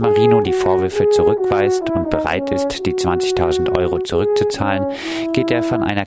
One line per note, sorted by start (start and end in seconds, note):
0.01 0.44 G#4
0.44 0.90 F#4
0.92 1.37 G#4
1.37 1.81 F#4
1.81 2.04 E4
2.04 2.26 D#4
2.30 2.76 C#4
2.76 4.09 F#4
4.09 4.53 G#4
4.53 4.98 C#4
5.00 5.91 E4